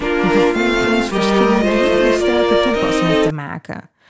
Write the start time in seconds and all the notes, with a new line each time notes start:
0.00 A#3 D4 F4 A#4
0.54 A3 C4 F5
1.10 G3 G4 A#4 D#5
1.61 A3 F4 C5
2.19 A#3 A#4 D5
2.73 C4 D#4 D#5
3.07 A4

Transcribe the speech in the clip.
Om vervolgens verschillende hele sterke toepassingen te maken.